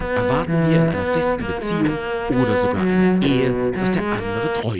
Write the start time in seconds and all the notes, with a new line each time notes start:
0.00 B3
0.47 E3
0.93 B3
1.40 A#3
1.61 G#3
1.87 A#3
2.32 B3
2.75 F#3
3.27 B2
3.75 F#3
3.97 G#3
4.18 A#3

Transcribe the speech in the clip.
erwarten wir in einer festen Beziehung oder sogar einer Ehe, dass der andere treu